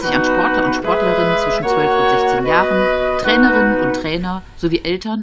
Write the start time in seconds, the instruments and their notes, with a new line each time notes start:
0.00 bassoon B2, clarinet D#4, oboe F#4, flute B4
0.82 bassoon G#3, clarinet G#4, oboe B4, flute E5
1.62 bassoon A#3, clarinet F#4, oboe C#5, flute F#5
2.43 bassoon B3, oboe B4, flute D#5
3.23 bassoon B2, clarinet D#4, oboe F#4, flute B4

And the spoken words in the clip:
sich an Sportler und Sportlerinnen zwischen 12 und 16 Jahren, Trainerinnen und Trainer sowie Eltern